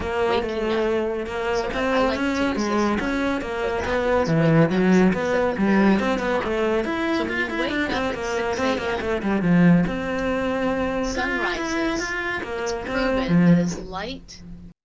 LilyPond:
\new Staff \with { instrumentName = "cello" } { \time 4/4 \tempo 4 = 140 ais4 a2 ais4 | c'4 cis'4 gis4 cis'4 | ais4 b4 e4 fis4 | b4 g4 c'8 b8 a4 |
e'4 f'8 e'8 d'8 c'8 ais4 | c'8 ais8 a8 g8 f4 c'4~ | c'2 f'4 e'4 | f'4 ais4 c'4 f4 | }